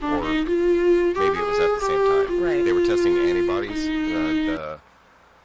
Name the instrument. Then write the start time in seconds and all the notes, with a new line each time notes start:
viola
0.01 D4
0.22 D#4
0.46 F4
1.15 G4
1.34 G#4
1.80 G4
2.28 F4
3.69 D#4